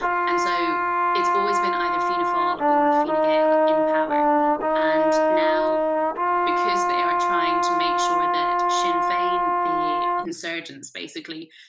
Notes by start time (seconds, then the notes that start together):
0.01 F4
2.58 D4
3.07 D#4
4.08 D4
4.61 D#4
6.15 F4